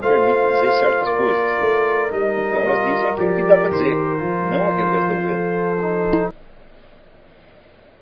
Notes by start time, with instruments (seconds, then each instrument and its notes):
0.00 tuba A3, trombone F4, horn C5, trumpet F5
1.04 tuba A#3, horn A#4, trumpet D5
1.60 tuba A3
2.10 tuba G3, trombone D#4, trumpet D#5
2.65 trombone F4
3.16 tuba F3, trombone G4, trumpet D5
3.71 tuba D#3, trumpet C5
4.18 tuba F3, trombone F4
5.27 horn A4
5.81 trombone D#4